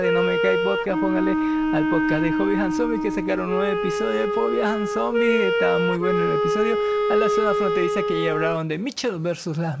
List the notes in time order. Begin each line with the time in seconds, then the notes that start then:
0.00 A#4
0.89 D#4
3.44 G#4
5.11 A#4
6.00 G#4